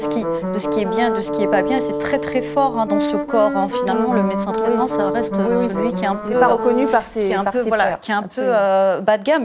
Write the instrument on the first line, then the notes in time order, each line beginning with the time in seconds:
bassoon
0.00 D3
0.20 E3
0.41 F#3
0.61 D3
0.82 A3
1.23 D3
2.85 D4
3.27 C#4
3.71 B3
3.87 A3
4.08 G3
4.47 A3
4.87 D3
5.30 G3
5.49 F#3
5.73 E3
5.91 F#3
6.10 G#3
6.33 E3
6.55 A3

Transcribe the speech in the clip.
ce qui, de ce qui est bien, de ce qui n'est pas bien. Et C'est très très fort hein, dans ce corps. Hein. Finalement, Mm. le médecin traitant, Oui. ça reste Oui, oui, celui c'est- qui est un peu n'est pas reconnu par ses, qui est un par peu ses voilà, qui est un peu euh, bas de gamme